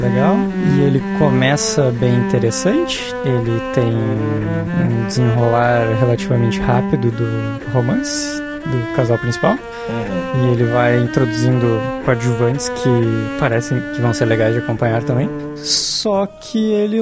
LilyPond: \new Staff \with { instrumentName = "cello" } { \time 4/4 \tempo 4 = 122 g4 fis4 g4 a4 | g4 c'4 b4 c'4 | c8 d8 e8 f8 g8 a8 b8 c'8~ | c'8 g2 cis'4 d'8~ |
d'4. e'4 f'4 ais8~ | ais8 c'4 d'4 dis'4 c'8~ | c'8 ais4 b4 cis'4 d'8~ | d'2 d2 | }